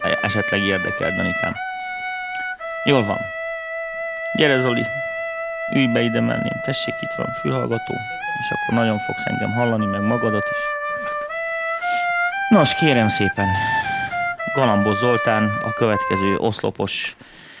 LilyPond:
\new Staff \with { instrumentName = "trumpet" } { \time 4/4 \tempo 4 = 117 d''2 e''4 fis''4~ | fis''4 e''2.~ | e''1~ | e''2. fis''4 |
gis''4 fis''2 d''4~ | d''2 e''4 f''4 | g''2 a''4 g''8 f''8 | e''8 d''2~ d''8 c''4 | }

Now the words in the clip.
esetleg érdekel, Danikám. Jól van. Gyere, Zoli. Ülj be ide mellém. Tessék, itt van fülhallgató. És akkor nagyon fogsz engem hallani, meg magadat is. Nos, kérem szépen. Galambos Zoltán, a következő oszlopos